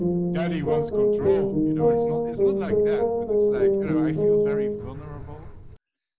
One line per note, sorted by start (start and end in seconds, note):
0.00 0.59 F3
0.66 0.91 A#3
0.91 1.20 G#3
1.23 1.52 G3
1.52 1.79 D#3
1.79 2.37 A#3
2.37 2.66 G3
2.69 2.98 G#3
2.98 3.27 A#3
3.27 3.56 G#3
3.57 3.85 G3
3.85 4.14 D#3
4.16 4.75 G#3